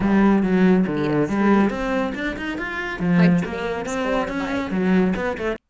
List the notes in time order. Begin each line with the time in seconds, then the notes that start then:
0.00 G3
0.42 F#3
0.86 D3
1.28 G3
1.69 C4
2.14 D4
2.36 D#4
2.58 F4
2.99 F3
3.44 A#3
3.85 C4
4.28 C#4
4.70 F#3
5.15 B3
5.37 A3